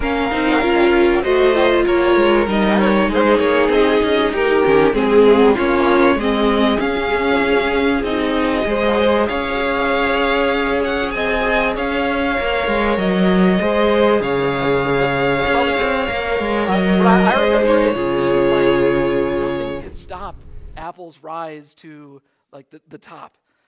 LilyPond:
<<
  \new Staff \with { instrumentName = "violin" } { \time 4/4 \tempo 4 = 97 f''2 dis''4 cis''4 | dis''8 cis''8 c''8 cis''8 dis''4 ais'4 | gis'4 cis''4 dis''4 f''4~ | f''4 dis''2 f''4~ |
f''4. fis''8 gis''4 f''4~ | f''4 dis''2 f''4~ | f''2. dis''4~ | dis''8 cis''2.~ cis''8 | }
  \new Staff \with { instrumentName = "violin" } { \time 4/4 ais'2 c''4 ais'4~ | ais'4 gis'2 g'4 | gis'4 f'4 gis'2~ | gis'2 c''4 cis''4~ |
cis''2 dis''4 cis''4~ | cis''2 c''4 cis''4~ | cis''2.~ cis''8 c''16 ais'16 | c''4 gis'2. | }
  \new Staff \with { instrumentName = "viola" } { \time 4/4 cis'8 dis'8 f'4 fis'8 f'4. | dis'2.~ dis'8 cis'8 | c'4 cis'4 c'4 cis'4~ | cis'4 dis'4 gis'2~ |
gis'1 | ais'2 gis'2~ | gis'2 ais'2 | gis'8 dis'8 f'2. | }
  \new Staff \with { instrumentName = "cello" } { \time 4/4 ais8 c'8 cis'4 a4 ais8 gis8 | g4 gis8 ais8 c'8 cis'8 dis'8 dis8 | gis4 ais4 gis4 cis'4~ | cis'4 c'4 gis4 cis'4~ |
cis'2 c'4 cis'4 | ais8 gis8 fis4 gis4 cis4~ | cis4 cis'8 c'8 ais8 gis8 fis4 | gis4 cis2. | }
>>